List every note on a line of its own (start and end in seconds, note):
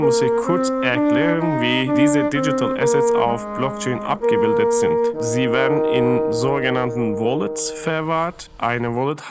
0.00 0.43 A#3
0.43 0.90 C4
0.92 1.37 D4
1.37 1.84 D#4
1.85 2.32 D4
2.33 2.78 C4
2.78 3.25 A#3
3.25 4.18 G#3
4.20 5.12 A#3
5.12 7.93 D#3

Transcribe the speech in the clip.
muss ich kurz erklären, wie diese Digital Assets auf Blockchain abgebildet sind. Sie werden in sogenannten Wallets verwahrt. Eine Wallet